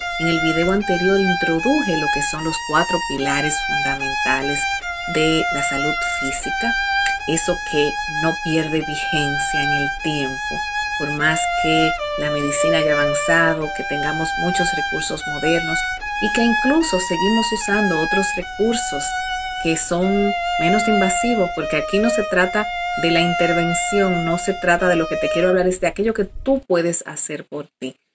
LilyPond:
\new Staff \with { instrumentName = "violin" } { \time 4/4 \tempo 4 = 75 f''4 g''4 gis''4 ais''4 | g''4 gis''8 g''8 f''2 | g''4 gis''2 g''4~ | g''8 gis''4. f''4 d''4~ |
d''4 g''2 fis''4 | gis''4 ais''4 gis''4 fis''4~ | fis''4 f''2 dis''4 | f''2. dis''4 | }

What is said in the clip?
en el video anterior introduje lo que son los cuatro pilares fundamentales de la salud física, eso que no pierde vigencia en el tiempo, por más que la medicina haya avanzado, que tengamos muchos recursos modernos y que incluso seguimos usando otros recursos que son menos invasivos, porque aquí no se trata de la intervención, no se trata de lo que te quiero hablar, es de aquello que tú puedes hacer por ti